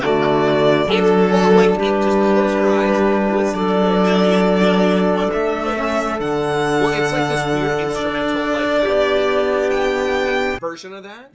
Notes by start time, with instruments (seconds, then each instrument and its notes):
0.00 cello D3, trombone A3, clarinet F#4, violin D5
0.85 cello F#3, trombone D4, clarinet A4, violin A4
1.76 cello G3, clarinet G4, violin B4
3.52 cello F#3, clarinet A4, violin D5
5.32 cello A3, violin E5
5.75 trombone C#4
6.18 cello D3, trombone D4, violin F#5
7.95 cello D4, violin D5
8.82 cello B3, clarinet G4
9.70 violin G5